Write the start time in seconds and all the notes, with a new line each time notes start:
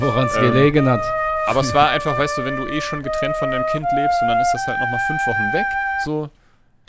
0.00 D5
0.75 D#5
1.49 D5
3.03 D#5
3.81 F5
4.55 G5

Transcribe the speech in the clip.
woran es ähm, gelegen hat. Aber es war einfach, weißt du, wenn du eh schon getrennt von deinem Kind lebst und dann ist das halt nochmal fünf Wochen weg, so,